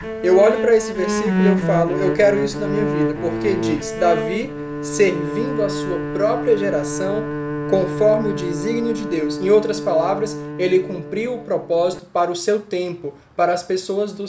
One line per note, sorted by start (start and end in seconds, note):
0.02 0.95 A3
0.95 1.26 G#3
1.26 1.58 F#3
1.60 1.87 E3
1.87 2.18 D3
2.19 2.51 C#3
2.53 3.16 D3
3.16 3.79 A2
3.79 4.42 A3
4.43 11.99 D3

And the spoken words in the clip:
eu olho para esse versículo e eu falo, eu quero isso na minha vida, porque diz: Davi servindo a sua própria geração, conforme o desígnio de Deus. Em outras palavras, ele cumpriu o propósito para o seu tempo, para as pessoas do